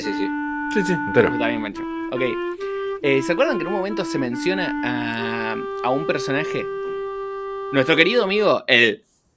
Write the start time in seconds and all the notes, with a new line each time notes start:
0.00 D4
1.72 E4
2.12 F4
2.57 G4
3.00 E4
3.42 F4
3.86 E4
4.29 D4
5.17 G4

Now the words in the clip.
Sí, sí, sí. Sí, sí, entero. Está bien, Pancho. Ok. Eh, ¿Se acuerdan que en un momento se menciona a, a un personaje? Nuestro querido amigo, el